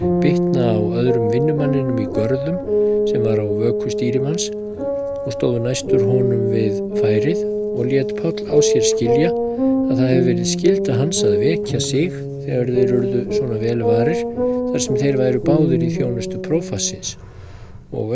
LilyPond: \new Staff \with { instrumentName = "tuba" } { \time 4/4 \tempo 4 = 113 f2 ais4 c'4 | cis'4 gis2.~ | gis4 cis'2 g4~ | g4 gis2. |
a4 ais4 c'4 f4 | g4 gis4 cis2 | g4 gis4 ais4 b4 | gis4 e4 fis2 | }